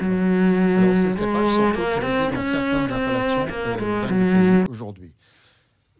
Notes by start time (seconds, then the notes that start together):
0.00 F#3
1.17 G#3
1.74 A#3
2.01 C4
2.35 C#4
2.89 C4
3.49 A#3
3.79 G#3
4.09 F#3